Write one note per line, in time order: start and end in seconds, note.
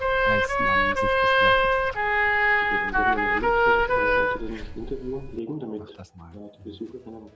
0.00 0.48 C5
0.48 0.95 C#5
0.95 1.93 C5
1.95 2.92 G#4
2.92 3.16 F#4
3.16 3.40 G#4
3.42 3.88 A#4
3.88 4.37 B4